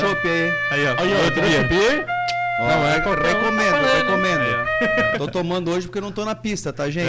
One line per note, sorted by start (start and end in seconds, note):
0.00 1.02 D5
1.02 2.05 D#5
2.07 3.09 F5
3.09 4.64 D5
4.64 5.15 D#5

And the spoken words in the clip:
chopp aí. Aí, ó. Aí, ó, outro dia. trouxe Ó, Não, é re- qualquer um tá recomendo, falando, recomendo. Aí, Tô tomando hoje porque eu não tô na pista, tá, gente?